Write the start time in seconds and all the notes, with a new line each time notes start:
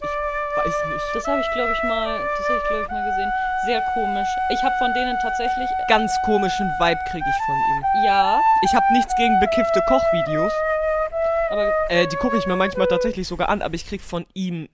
0.00 D5
1.23 E5
2.05 D5
2.87 F#5
7.19 G5
7.38 A5
7.82 G5
8.23 A5
8.64 G5
9.07 F#5
9.45 E5
10.26 D#5
11.11 E5
11.48 D#5
11.92 C#5
12.74 B4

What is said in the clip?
Ich weiß nicht. Das habe ich, glaube ich, mal, das habe ich, glaube ich, mal gesehen. Sehr komisch. Ich habe von denen tatsächlich, Ganz komischen Vibe kriege ich von ihm. ja, Ich habe nichts gegen bekiffte Kochvideos. aber Äh, die gucke ich mir manchmal tatsächlich sogar an, aber ich krieg von ihm